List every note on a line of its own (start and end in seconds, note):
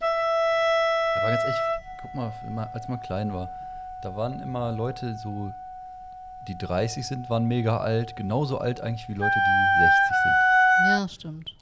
0.01 1.79 E5
1.79 9.18 F#5
9.20 10.09 G5
10.09 10.99 F#5